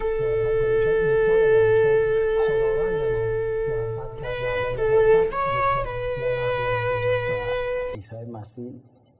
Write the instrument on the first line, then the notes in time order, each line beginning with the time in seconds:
viola
0.00 A4
4.23 B4
4.77 A4
5.31 C#5
5.84 B4